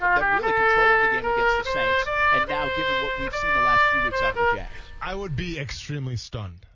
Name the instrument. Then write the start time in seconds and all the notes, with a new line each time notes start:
oboe
0.00 F4
0.19 G4
0.42 A4
1.22 A#4
1.65 C5
2.05 D5
2.47 C5
3.31 D5
4.11 C5
4.35 A#4